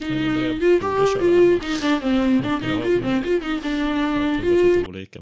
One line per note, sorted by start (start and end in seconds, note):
0.01 0.60 D#4
0.60 0.80 F4
0.81 1.19 G4
1.19 1.59 F4
1.61 1.80 D#4
1.80 2.00 D4
2.00 2.41 C4
2.43 2.61 D4
2.61 2.81 D#4
2.83 3.02 F4
3.02 3.22 C4
3.24 3.41 F4
3.41 3.61 D#4
3.62 4.42 D4
4.42 4.82 F4